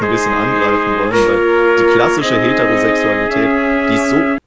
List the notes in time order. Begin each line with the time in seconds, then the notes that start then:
0.00 G#3 D#4 G#4 C5
1.10 A#3 F4 A#4 C#5
2.20 C4 D#4 G#4 D#5
3.28 C#4 E5